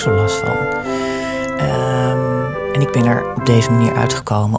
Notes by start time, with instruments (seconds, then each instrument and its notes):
0.00 tuba A3, trombone C4, horn A4, trumpet F5
0.42 tuba B3, trombone D4
0.83 tuba C4, trombone E4, horn G4, trumpet E5
1.30 horn C5
1.69 tuba F#3, trombone A4, trumpet D5
2.51 tuba G3, trombone G4, horn B4
2.96 trombone F4
3.36 tuba C3, trombone E4, horn G4, trumpet C5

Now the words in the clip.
zo last van. Ehm, en ik ben er op deze manier uitgekomen.